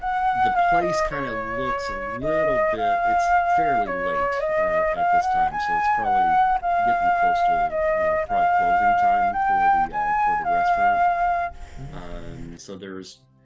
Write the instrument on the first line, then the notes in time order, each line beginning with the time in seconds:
flute
0.00 F#5
0.55 F5
0.81 D#5
1.10 C#5
2.21 D#5
2.76 F5
3.86 C#5
4.39 D#5
4.95 F5
5.21 F#5
5.51 G#5
6.03 F#5
6.61 F5
7.70 D#5
8.28 F5
9.32 G5
9.92 G#5
10.43 F5